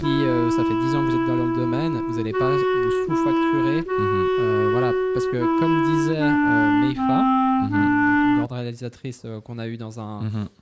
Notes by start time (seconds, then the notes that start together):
0.01 E4
2.30 F#4
3.06 E4
3.85 F#4
5.37 E4
6.17 D4
6.94 C4
7.69 D4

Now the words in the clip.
si euh, ça fait 10 ans que vous êtes dans le domaine, vous n'allez pas vous sous-facturer Mhm, euh, voilà, parce que comme disait euh, Meifa, mhm, une grande réalisatrice euh, qu'on a eue dans un, mhm.